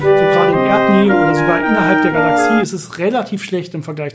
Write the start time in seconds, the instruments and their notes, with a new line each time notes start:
0.00 tuba G3, saxophone G4, trumpet B4, clarinet D5
0.52 tuba C4, trumpet C5, clarinet D#5
1.05 tuba D4, saxophone F4, trumpet A#4, clarinet F5
1.35 clarinet G#5
1.59 saxophone D#4, tuba D#4, clarinet G5
2.10 tuba A#3, saxophone D4, clarinet F5
2.37 trumpet G#4